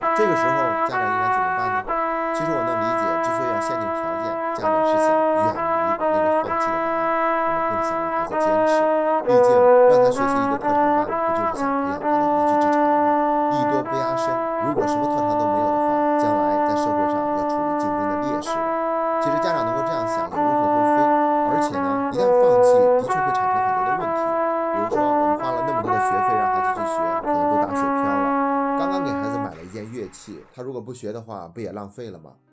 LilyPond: \new Staff \with { instrumentName = "trombone" } { \time 4/4 \tempo 4 = 65 e'4 fis'4 e'2~ | e'4 dis'4 e'8 dis'8 e'4~ | e'4 dis'4 b4 cis'8 d'8 | e'8 cis'8 d'2 e'4 |
d'1 | e'2 d'4. cis'8 | b4 fis'4 e'4 d'8 e'8 | fis'4 e'8 d'8 cis'2 | }